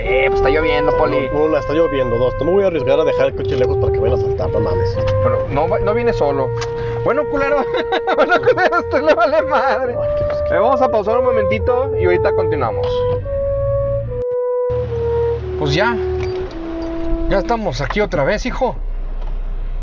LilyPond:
\new Staff \with { instrumentName = "horn" } { \time 4/4 \tempo 4 = 109 g'4 b'4 c''2~ | c''4 b'4 g'2 | ais'4 c''4 ais'2~ | ais'1~ |
ais'4 c''4 d''2 | c''4 ais'8 a'4. b'4 | cis''4. b'4. ais'4 | fis'2 e'2 | }